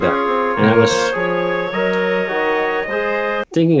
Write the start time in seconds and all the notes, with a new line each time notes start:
0.00 C#4 F4 G#4 C#5
0.26 C4
0.55 A#3 A#4
0.87 C5
1.12 F3 G#4 C#5
1.72 F#3 A#4 D#5
2.28 D#3 F#4
2.87 G#3 G#4 C5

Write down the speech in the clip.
that, and I was thinking